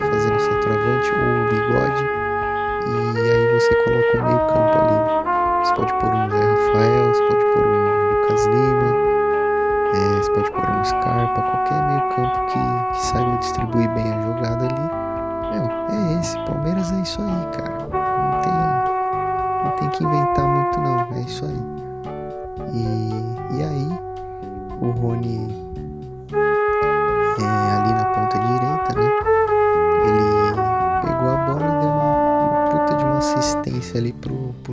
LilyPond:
\new Staff \with { instrumentName = "trombone" } { \time 4/4 \tempo 4 = 57 gis'2. ais'4 | dis'4 f'8 fis'8 gis'2~ | gis'2 fis'2~ | fis'4 e'2.~ |
e'4 fis'2 f'4 | fis'1~ | fis'4 gis'4 fis'4. gis'16 a'16 | gis'4 fis'8 e'8 d'2 | }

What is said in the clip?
fazendo centroavante ou o bigode. E aí você coloca um meio campo ali. Você pode pôr um Zé Rafael, você pode pôr um Lucas Lima, é, você pode pôr um Scarpa, qualquer meio campo que, que saiba distribuir bem a jogada ali. Meu, é esse. Palmeiras é isso aí, cara. Não tem, não tem que inventar muito não. É isso aí. E, e aí o Rony é, ali na ponta direita, né? Ele pegou a bola e deu uma, uma puta de uma assistência ali pro, pro